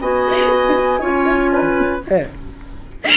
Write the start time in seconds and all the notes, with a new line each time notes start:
0.00 B3 F#4 D#5 G#5
1.00 C#4 F4 C#5
1.52 B4